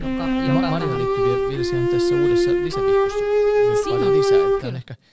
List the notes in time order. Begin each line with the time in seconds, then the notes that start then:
0.02 C4
0.77 G4
1.55 F4
2.71 G4
3.09 G#4
3.83 G4